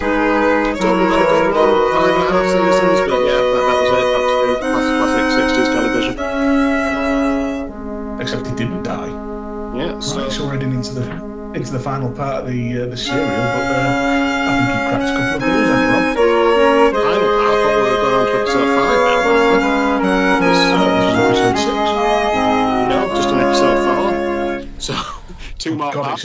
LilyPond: <<
  \new Staff \with { instrumentName = "violin" } { \time 4/4 \tempo 4 = 78 b'4 cis''4 dis''4 cis''4 | dis''2 fis''2 | e''2 dis''2~ | dis''1~ |
dis''4 f''2~ f''8 fis''8 | gis''4 cis''4 dis''2 | f''2 fis''8 gis''8 dis''8 f''16 fis''16 | dis''4.~ dis''16 cis''2~ cis''16 | }
  \new Staff \with { instrumentName = "flute" } { \time 4/4 gis'4 ais'4 b'4 ais'4 | b'2 gis'2~ | gis'1~ | gis'1~ |
gis'1~ | gis'4 ais'4 c''2 | cis''4. b'8 ais'4. fis'8 | gis'4. fis'8 f'2 | }
  \new Staff \with { instrumentName = "clarinet" } { \time 4/4 dis'4 e'4 fis'2~ | fis'2 dis'2 | cis'2 c'2~ | c'1~ |
c'4 cis'2. | dis'4 f'8 cis'8 gis'2~ | gis'4 cis'2.~ | cis'8 ais8 c'4 gis2 | }
  \new Staff \with { instrumentName = "bassoon" } { \time 4/4 gis4 fis8 e8 dis8 e8 fis4 | b2 c'2 | cis'4 cis4 gis2~ | gis1~ |
gis4 cis'4 cis4 cis'4 | c'4 ais4 gis2 | cis'8 b8 ais8 gis8 fis8 f8 fis8 dis8 | gis4 gis,4 cis2 | }
>>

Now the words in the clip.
So we've had a good run, five and a half seasons, but yeah, that, that was it. Doctor Who, class, classic 60s television. Except he didn't die. Yeah, Right, so so, we're heading into the into the final part of the uh, the serial. But uh, I think you've cracked a couple of beers, haven't you, Rob? final part. I thought we were going on to episode five now, weren't we? But there's I uh, thought this was episode six. no, just on episode four. So two more God, parts.